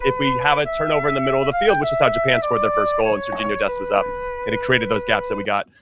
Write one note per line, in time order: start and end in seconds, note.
0.00 0.61 B4
0.64 1.52 E5
1.52 1.67 F5
1.67 1.82 G5
1.82 2.41 E5
2.41 3.02 D5
3.03 3.64 C#5
3.65 5.45 B4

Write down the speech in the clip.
If we have a turnover in the middle of the field which is how Japan scored their first goal and Serginho Des was up and it created those gaps that we got